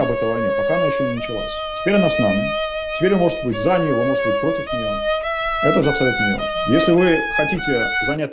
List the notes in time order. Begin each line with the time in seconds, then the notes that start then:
0.00 C#5
1.16 D#5
3.52 C#5
4.66 D#5
5.22 E5
5.83 F#5
6.38 D#5
6.97 G#5
7.58 F#5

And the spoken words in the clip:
об этой войне, пока она еще не началась. Теперь она с нами. Теперь вы можете быть за нее, вы можете быть против нее. Это уже абсолютно не важно. Если вы хотите занять